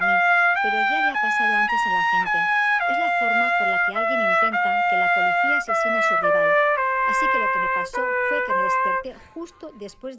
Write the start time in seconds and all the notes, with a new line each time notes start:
0.00 F5
0.55 G5
1.13 G#5
1.68 A#5
2.25 G#5
2.79 F5
3.94 E5
4.52 F5
5.67 E5
6.22 D5
6.76 C5
7.93 B4
8.48 C5